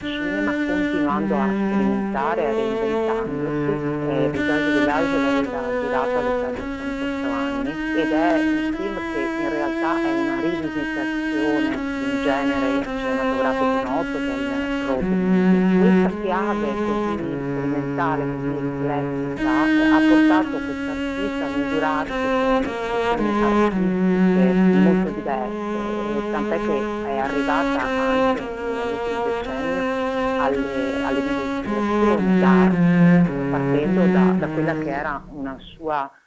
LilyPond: \new Staff \with { instrumentName = "cello" } { \time 4/4 \tempo 4 = 55 d'4 g4 a4 d4 | d'8 cis'8 b4 cis'4 dis'4 | e'4.~ e'16 dis'4 cis'4 c'16~ | c'8. cis'4 fis4 gis4 cis16~ |
cis4.~ cis16 dis'4 cis'4~ cis'16~ | cis'16 c'8 ais8 gis8 fis4~ fis16 gis4~ | gis4 cis'8 c'8 ais4 c'4 | cis'4 gis8 fis8 f8 cis8 fis8 dis8 | }